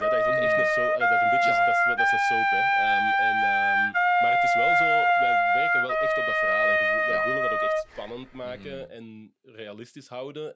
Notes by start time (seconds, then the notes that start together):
0.00 D#5
1.00 F5
1.97 G5
3.93 F5
5.88 D#5